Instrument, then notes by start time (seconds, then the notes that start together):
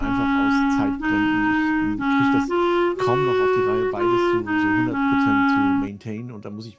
clarinet
0.00 C#4
0.99 D#4
1.97 C#4
2.47 F4
2.95 F#4
3.96 F4
4.43 D#4
4.90 C#4